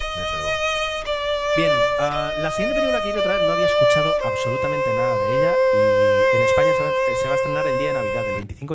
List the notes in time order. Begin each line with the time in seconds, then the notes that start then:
0.00 D#5
1.05 D5
2.11 D#5
3.16 D5
4.20 C5